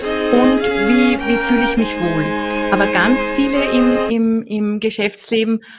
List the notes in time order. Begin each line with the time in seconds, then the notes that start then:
0.00 C4 D#4 G#4 D#5
0.59 C#4 F5
1.18 A#3 A#4 G5
1.75 G#3 D#4 C5 G#5
3.53 C4 G#4 D#5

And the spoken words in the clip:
Und wie, wie fühle ich mich wohl? Aber ganz viele im, im, im Geschäftsleben